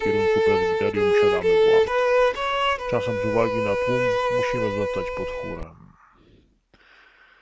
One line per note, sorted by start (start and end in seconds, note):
0.00 0.94 A4
0.94 1.41 G#4
1.42 1.87 A4
1.87 2.34 B4
2.35 2.78 C#5
2.78 5.59 B4